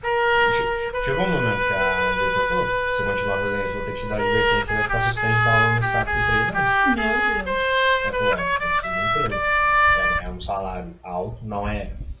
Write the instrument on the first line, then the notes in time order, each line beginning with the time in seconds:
oboe
0.03 A#4
0.93 B4
4.17 A#4
4.67 G#4
4.88 G4
5.16 G#4
5.81 G4
6.06 G#4
6.53 G4
6.96 G#4
7.46 C5
8.12 B4
8.37 C#5
8.59 D5
8.82 E5
9.30 D5